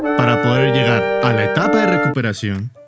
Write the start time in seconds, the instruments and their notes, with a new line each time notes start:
0.00 tuba D4, trombone A4, horn D5, trumpet F#5
0.54 tuba G3, trombone A#4, trumpet G5
1.61 tuba D4, trombone A4, trumpet F5